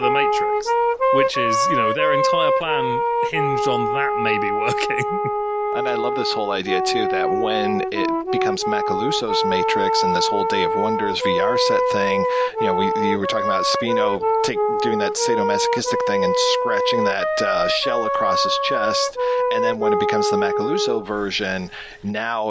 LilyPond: \new Staff \with { instrumentName = "saxophone" } { \time 4/4 \tempo 4 = 91 gis'4 ais'8 c''8 cis''4 c''4 | ais'4 gis'2.~ | gis'2 fis'2 | e'8 fis'8 gis'4 a'2~ |
a'4 b'2 a'4 | cis''4 b'8 a'8 gis'4 ais'4 | b'2 dis''4 cis''4~ | cis''4 b'4 gis'2 | }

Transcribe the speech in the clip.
the Matrix, which is you know their entire plan hinged on that maybe working. And I love this whole idea too that when it becomes Macalousso's Matrix and this whole Day of Wonders VR set thing, you know, we you were talking about Spino take, doing that sadomasochistic thing and scratching that uh, shell across his chest, and then when it becomes the Macalousso version, now